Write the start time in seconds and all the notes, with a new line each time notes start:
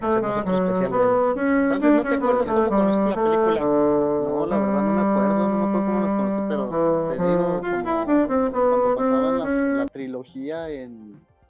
0.01 A3
0.21 G#3
0.45 F#3
0.90 B3
1.35 C#4
1.80 D4
2.03 C#4
2.20 B3
2.47 A3
2.69 G3
3.14 A3
3.57 D3
4.49 G3
6.69 E3
7.17 F3
7.61 F4
7.84 E4
8.06 D4
8.28 C4
8.52 B3
8.96 C4
9.41 C#4